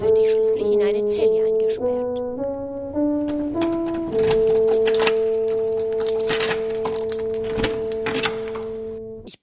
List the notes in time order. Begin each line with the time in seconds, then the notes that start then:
0.00 A3
0.59 G#3
1.17 A3
1.80 B3
2.36 C#4
2.93 D4
3.54 E4
4.10 A3